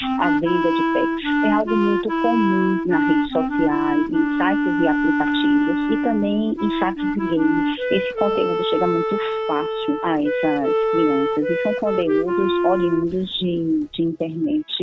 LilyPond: \new Staff \with { instrumentName = "clarinet" } { \time 4/4 \tempo 4 = 147 c'8 d'8 e'2 d'4 | f'4 e'2 d'4 | c'8 d'8 e'4 d'2~ | d'1 |
e'4 d'8 e'8 d'4 b'4 | a'1~ | a'4 b'4 a'2 | b'4 a'8 g'8 f'2 | }